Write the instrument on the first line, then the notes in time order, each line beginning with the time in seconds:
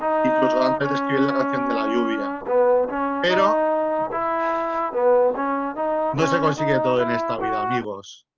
trombone
0.00 D#4
0.81 C#4
2.47 B3
2.88 C#4
3.28 D#4
4.11 E4
4.92 B3
5.36 C#4
5.75 D#4
6.18 C#4
6.57 D#4
6.97 E4
7.40 F#4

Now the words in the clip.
incluso antes de escribir la canción de la lluvia. Pero no se consigue todo en esta vida, amigos.